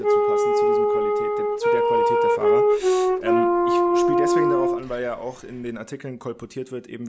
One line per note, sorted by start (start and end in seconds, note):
0.00 1.60 G#4
1.60 2.38 A#4
2.38 2.78 G#4
2.78 3.18 F#4
3.21 4.81 F4